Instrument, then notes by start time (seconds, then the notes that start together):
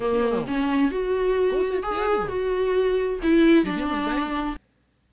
viola
0.00 A#3
0.47 C#4
0.91 F#4
1.83 G#4
2.28 F#4
3.22 E4
3.65 D4